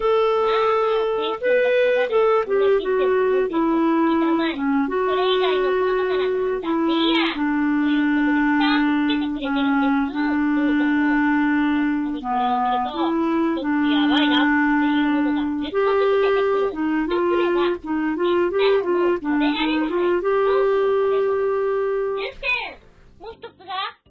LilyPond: \new Staff \with { instrumentName = "clarinet" } { \time 4/4 \tempo 4 = 86 a'2 b'4 a'8 g'8 | fis'4 e'4. cis'8 fis'4~ | fis'4. e'4 d'4.~ | d'4. cis'4 d'4.~ |
d'4. b4 e'4 d'8~ | d'2~ d'8 g'4. | dis'8 f'4 dis'8 f'8 g'8 f'8 d'8 | dis'8 f'8 g'2. | }